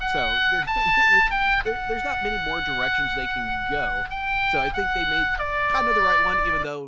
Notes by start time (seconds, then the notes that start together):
0.00 F#5
0.66 A5
1.30 G5
1.65 F#5
4.09 G5
4.73 F#5
5.38 D5